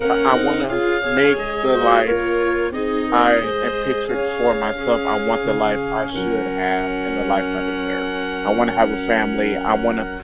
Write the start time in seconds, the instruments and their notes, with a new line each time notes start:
0.00 tuba A#3, viola C#4, clarinet A#4, oboe F#5
0.32 tuba C4, viola D#4
0.67 tuba C#4, viola F4, clarinet G#4, oboe F5
1.01 viola G#4, clarinet C#5
1.36 tuba G#3, oboe D#5
1.70 viola F#4, clarinet C5
2.05 tuba A#3, viola F4, clarinet A#4, oboe C#5
2.71 tuba C4, viola D#4, clarinet G#4, oboe D#5
3.08 clarinet A#4
3.40 tuba G#3, viola G#4, clarinet C5
4.08 tuba C#4, clarinet C#5, oboe F5
4.75 viola C#4, clarinet G#4
5.44 tuba C#3
6.11 tuba F#3, clarinet A#4, oboe F#5